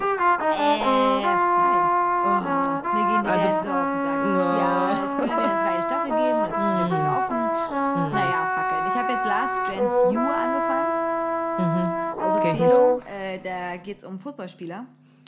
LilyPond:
\new Staff \with { instrumentName = "trombone" } { \time 4/4 \tempo 4 = 148 g'8 f'8 dis'8 d'8 c'4 f'4~ | f'2 cis'4 f'4 | dis'4 cis'2.~ | cis'4 e'2 dis'4 |
e'4 fis'4 e'4 cis'4 | fis'1 | b4 e'2.~ | e'2 dis'4 b4 | }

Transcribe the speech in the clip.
Äh, nein. Oh, mir gehen die also, so auf den Sack. Oh. Ja, es könnte wieder eine zweite Staffel geben und es ist wieder ein bisschen mm. Offen. Naja, fuck it. Ich habe jetzt Last Dance You angefangen. Auf ich nicht. Empfehlung. Äh, da geht's um Footballspieler.